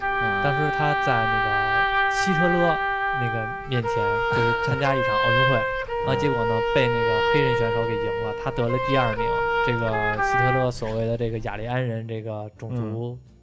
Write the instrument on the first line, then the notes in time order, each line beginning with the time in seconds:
oboe
0.00 G4
3.83 A#4
4.83 C5
5.88 A#4
8.67 C5
9.16 A#4
9.91 G#4
10.17 G4